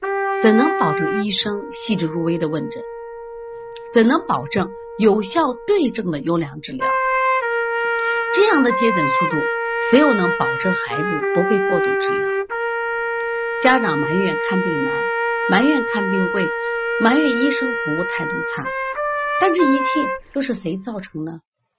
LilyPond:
\new Staff \with { instrumentName = "trumpet" } { \time 4/4 \tempo 4 = 95 g'2 ais'2~ | ais'1~ | ais'2~ ais'8. c''4 ais'16~ | ais'4.~ ais'16 c''4 ais'4~ ais'16~ |
ais'4~ ais'16 gis'8 g'2 ais'16~ | ais'1~ | ais'1~ | ais'4. c''8 d''4 c''4 | }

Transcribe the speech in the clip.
怎能保证医生细致入微的问诊？怎能保证？有效对症的优良治疗，这样的接诊速度，谁又能保证孩子不被过度治疗？家长埋怨看病难，埋怨看病贵，埋怨医生服务态度差，但这一切又是谁造成的？